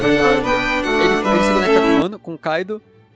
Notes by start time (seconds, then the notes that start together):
0.00 D4 A4 F#5
0.22 C4
0.42 B3 B4 G5
0.82 A3 F#4 F#5
1.22 G3 B4 E5
1.63 A3 C#4 A4
1.82 E4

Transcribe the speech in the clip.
verdade, né? ele, ele se conecta com o Wano, com o Kaido.